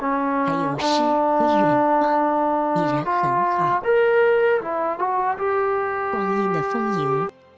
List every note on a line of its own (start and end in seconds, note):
0.00 0.77 C#4
0.80 3.05 D4
3.05 3.82 F4
3.84 4.60 A#4
4.61 4.99 E4
4.99 5.37 F#4
5.37 7.29 G4